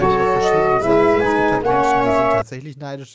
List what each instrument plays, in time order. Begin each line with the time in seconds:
0.00 tuba F#3, saxophone F#4, viola A4, flute C#5
0.41 flute D#5
0.80 tuba G#3, saxophone E4, viola B4, flute E5
1.19 saxophone D#4, flute G#5
1.61 tuba A#3, saxophone C#4, viola C#5, flute F#5
2.04 flute E5